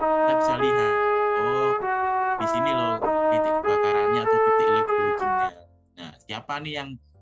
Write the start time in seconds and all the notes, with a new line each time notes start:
0.00 D#4
0.58 G#4
1.81 F#4
2.38 E4
3.05 D#4
3.63 G#4
4.24 A4
4.87 G#4
5.19 F#4